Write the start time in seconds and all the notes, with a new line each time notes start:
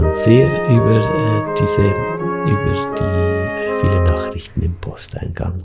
0.00 G3 D#4 A#4 D#5
0.36 F3 G#4
0.74 G3 A#4 C#5
1.08 D#3
1.45 G#3 G#4 C5
1.83 F#3
2.18 F3 C#4 C#5
2.52 C#3
2.91 G#3 D#5
3.64 C4
3.99 F#4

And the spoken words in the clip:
uns sehr über äh, diese, über die äh, vielen Nachrichten im Posteingang.